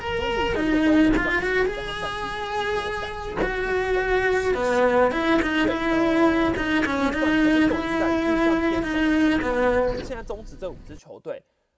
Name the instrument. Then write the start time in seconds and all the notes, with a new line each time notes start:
cello
0.00 A#4
0.55 D#4
1.16 F4
1.42 F#4
1.65 G#4
3.42 F#4
4.54 B3
5.11 E4
5.42 D#4
5.68 E4
6.56 D#4
6.85 C#4
7.13 D#4
7.70 E4
8.83 D#4
9.41 B3